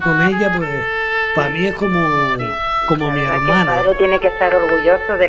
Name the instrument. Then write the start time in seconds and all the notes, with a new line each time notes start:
oboe
0.00 F#4
0.31 G#4
0.60 A4
1.80 D5
2.38 E5
2.99 D5
3.90 C#5
4.20 A4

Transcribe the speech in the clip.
con ella, pues, para mí es como como mi hermana. el padre tiene que estar orgulloso de